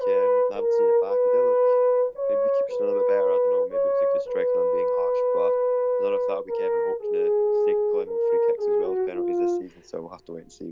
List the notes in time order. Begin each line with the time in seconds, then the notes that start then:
0.00 B4
0.55 A#4
1.06 B4
2.15 C#5
2.69 B4
3.70 C#5
4.26 B4
6.48 A#4
7.00 G#4
8.06 A#4
8.58 G#4
8.84 F#4
9.13 F4